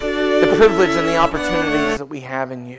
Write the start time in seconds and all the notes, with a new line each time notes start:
0.00 D4 F#4 A4 D5
0.64 C#4 E4 E5
1.31 B3 D4 D5 F#5
1.66 A3 C#5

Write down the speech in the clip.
the privilege and the opportunities that we have in you.